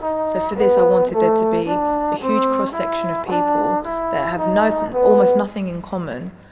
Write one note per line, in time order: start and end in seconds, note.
0.00 0.55 D#4
0.56 1.11 B3
1.11 1.65 A3
1.65 2.20 D4
2.21 2.71 C4
2.71 3.26 E4
3.30 3.84 D4
3.84 4.37 E4
4.37 4.90 D#4
4.90 5.45 B3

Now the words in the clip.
So for this, I wanted there to be a huge cross section of people that have no, almost nothing in common,